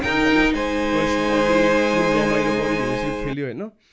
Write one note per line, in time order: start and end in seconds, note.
0.00 3.33 D#4
0.00 0.53 D#4
0.00 0.53 A#4
0.00 0.52 G5
0.53 3.33 G#3
0.53 3.33 C5
0.53 3.33 G#5